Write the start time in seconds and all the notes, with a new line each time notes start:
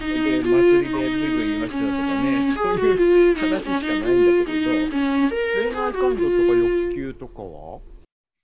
0.00 D#4
0.45 F4
0.83 D#4
1.71 C#4
2.56 G#4
2.77 F#4
2.97 F4
3.36 D#4
3.65 C#4
3.82 D#4
4.03 F4
4.47 D#4
4.91 C#4
5.30 A#4
5.73 G#4
5.94 F#4
6.17 F4